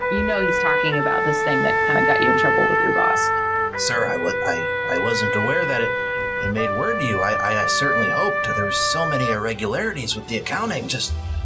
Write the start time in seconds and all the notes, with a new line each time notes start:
0.00 B4
0.91 A4
3.73 B4
6.56 D5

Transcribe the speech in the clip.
you know he's talking about this thing that kind of got you in trouble with your boss. Sir, I, wa- I, I wasn't aware that it, it made word to you. I, I certainly hoped. There were so many irregularities with the accounting, just